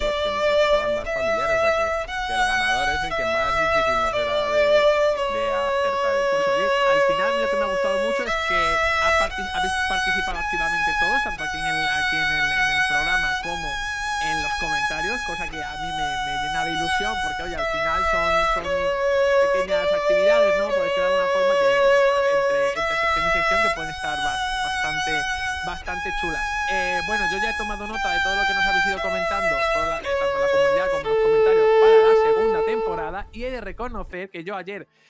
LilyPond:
\new Staff \with { instrumentName = "violin" } { \time 4/4 \tempo 4 = 58 d''4 e''4 fis''4 e''4 | d''4 cis''2. | e''4 fis''4 gis''4 fis''4~ | fis''4 gis''2 fis''4~ |
fis''4 e''4 cis''4 d''4 | cis''2 e''4 fis''4~ | fis''4 gis''2 g''4 | e''4 cis''4 a'2 | }